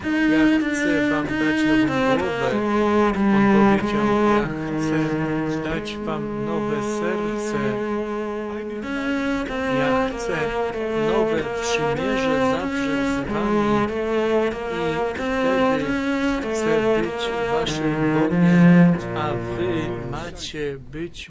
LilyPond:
\new Staff \with { instrumentName = "cello" } { \time 4/4 \tempo 4 = 95 dis'4 d'4 dis'4 c'8 ais8 | gis4 g4 gis4 dis4~ | dis4 gis2.~ | gis2 cis'4 c'4 |
ais4 a4 ais4 c'4 | cis'4 gis4 a4 ais4 | c'4 cis'4 a4 ais4 | dis4 f4 ais,2 | }